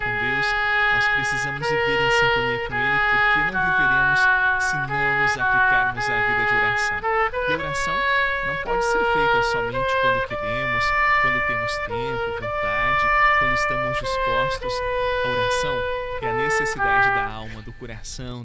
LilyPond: \new Staff \with { instrumentName = "oboe" } { \time 4/4 \tempo 4 = 111 gis'2. ais'4~ | ais'4 gis'4. fis'4.~ | fis'4 gis'4 fis'4 gis'4~ | gis'4 a'8 b'8 cis''2 |
ais'2 c''4 d''4~ | d''2 ais'4 d''4~ | d''2 c''4 b'4~ | b'2 a'4 g'4 | }